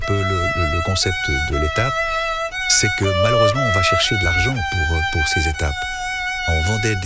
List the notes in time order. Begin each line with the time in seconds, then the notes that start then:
0.01 E5
1.01 F#5
1.52 E5
2.51 F#5
3.03 D5
3.54 E5
4.03 F#5
4.55 G5
5.53 F#5